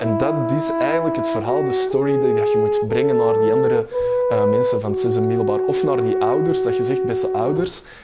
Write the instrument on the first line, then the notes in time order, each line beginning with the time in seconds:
horn
0.00 E4
1.45 F#4
1.90 G#4
2.89 A4
3.91 B4
4.84 F#4